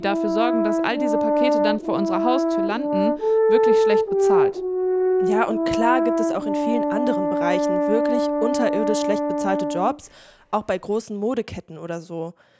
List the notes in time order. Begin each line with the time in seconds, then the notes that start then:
0.00 E4
0.88 D4
1.82 E4
2.74 D4
3.19 A4
4.06 G4
4.55 F#4
5.46 E4
6.36 D4